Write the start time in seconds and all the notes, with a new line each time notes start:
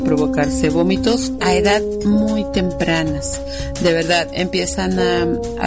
0.00 C4
1.38 G#3
2.10 C#4
4.95 A#3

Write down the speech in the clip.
provocarse vómitos a edad muy tempranas. De verdad, empiezan a, a